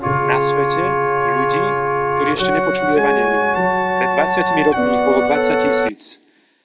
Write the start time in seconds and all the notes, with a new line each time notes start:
0.00 C#3 F4 G#4 C#5
2.37 F#3 F#4 C#5 F#5
2.95 G#3 G#5
3.54 F#3 A5
4.72 B3 D5 F#5
5.31 A4 C#5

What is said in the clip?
na svete ľudí, ktorí ešte nepočuli evanelium. Pred 20 rokmi ich bolo 20 tisíc.